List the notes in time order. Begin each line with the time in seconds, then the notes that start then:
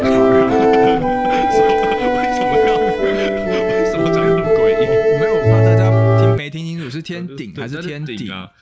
0.00 C4 E4 G4 E5
0.48 A4 F#5
0.98 B3 D4 B4 G5
1.51 A3
1.98 B3 F#5
2.50 A3
2.96 G3 E5
3.44 F#3 A4
3.93 E3 G4
4.43 A3 A4
5.39 A2 C#4
5.91 G4